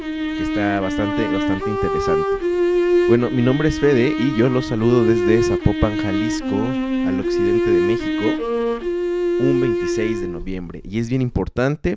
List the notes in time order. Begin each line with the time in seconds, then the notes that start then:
0.00 D#4
0.81 D4
1.60 G4
2.40 F4
3.18 D#4
4.80 F4
5.61 D#4
6.40 C4
7.23 F4
7.99 D#4
8.38 A#3
8.81 F4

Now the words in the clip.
que está bastante, bastante interesante. Bueno, mi nombre es Fede y yo los saludo desde Zapopan, Jalisco, al occidente de México, un 26 de noviembre. Y es bien importante,